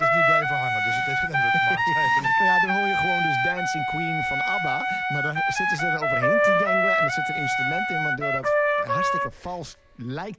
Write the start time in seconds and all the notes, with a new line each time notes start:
0.00 E5
0.41 F#5
1.32 G5
1.77 A#5
2.23 A5
2.67 G5
3.56 F#5
5.34 G5
5.55 G#5
5.78 F#5
6.01 E5
6.21 D5
6.66 E5
7.08 F#5
8.20 E5
8.44 D5
8.87 C#5